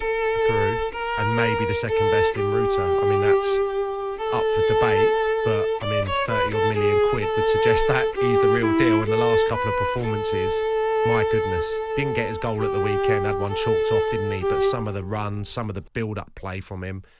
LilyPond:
\new Staff \with { instrumentName = "violin" } { \time 4/4 \tempo 4 = 129 a'2 ais'2 | a'4 g'2.~ | g'4 a'2.~ | a'8 d''8 cis''8 b'8 a'8 gis'4 a'8~ |
a'4. g'4 e'4 a'8~ | a'8 b'4 a'2~ a'8~ | a'2. g'4~ | g'4 a'2 g'4 | }